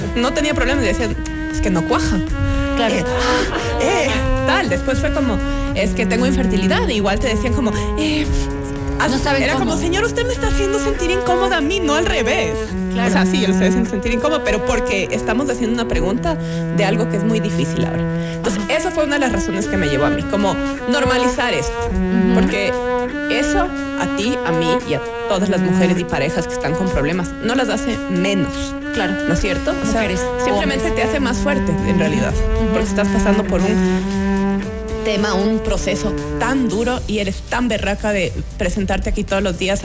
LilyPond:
\new Staff \with { instrumentName = "cello" } { \time 4/4 \tempo 4 = 52 e'4 dis'4 cis'8 b8 ais8 c'8 | cis'4 fis4 gis4 cis4~ | cis4 cis'8 b8 a4 fis4 | b4 b,4 e2 |
e'4 d'8 cis'8 b8 ais8 fis8 b8 | d'8 cis'8 b8 ais8 fis8 b4 cis'8~ | cis'4 d'8 cis'8 b8 a8 g4 | a8 g8 fis8 g8 a4 d4 | }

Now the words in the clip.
no tenía problemas y decía, es que no cuaja. Claro. Eh, eh, tal. Después fue como, es que tengo infertilidad. E igual te decían como, eh, No saben era cómo. como, señor, usted me está haciendo sentir incómoda a mí, no al revés. Claro. O sea, sí, yo lo estoy haciendo sentir incómodo, pero porque estamos haciendo una pregunta de algo que es muy difícil ahora. Entonces, eso fue una de las razones que me llevó a mí, como normalizar esto. Porque eso a ti, a mí y a todas las mujeres y parejas que están con problemas no las hace menos. Claro. ¿No es cierto? O sea, Mujeres, simplemente te hace más fuerte, en realidad. Porque estás pasando por un tema, un proceso tan duro y eres tan berraca de presentarte aquí todos los días